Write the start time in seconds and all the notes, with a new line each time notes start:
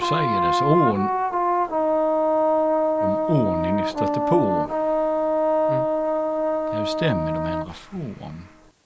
0.00 F4
0.94 F#4
1.32 F4
1.69 D#4
3.94 D4
4.68 D#4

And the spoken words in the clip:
säger det så ån... De åni ni stötte på. Mm. Ja, det stämmer, de ändrar form.